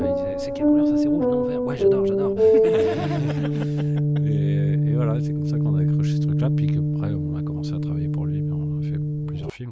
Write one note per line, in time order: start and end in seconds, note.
0.00 0.59 C#4
0.59 1.19 D4
1.19 1.78 B3
1.79 2.36 G3
2.36 2.95 A3
2.95 9.48 D3